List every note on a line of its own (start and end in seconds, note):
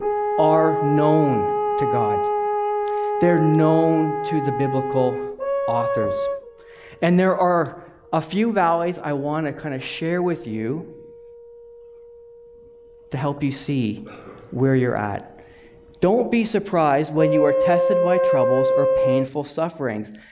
0.00 5.36 G#4
5.39 6.42 C#5
6.42 17.13 A#4
17.17 19.29 C5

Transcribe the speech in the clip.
are known to God. They're known to the biblical authors. And there are a few valleys I want to kind of share with you to help you see where you're at. Don't be surprised when you are tested by troubles or painful sufferings,